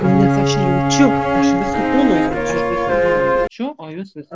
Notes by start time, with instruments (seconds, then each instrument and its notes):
0.00 double bass C#3, cello C#4, flute G#4, violin F5
1.17 double bass C#4
1.73 double bass C4, cello D#4
2.33 double bass A#3, cello F4, flute C#5
2.88 double bass G#3, flute C5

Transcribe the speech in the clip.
Nu, Nes aš jaučiu, aš visų kūnų jaučiu. Aš visų kūno jaučiu, o jūs visi.